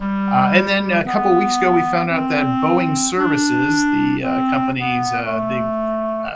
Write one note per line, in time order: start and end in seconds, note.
0.00 1.04 G3
1.04 2.09 B3
2.09 3.14 C4
3.16 4.21 D4
4.21 4.73 C4
4.77 5.23 B3
5.23 6.28 A3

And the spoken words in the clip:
Uh, and then a couple of weeks ago, we found out that Boeing Services, the uh, company's uh, big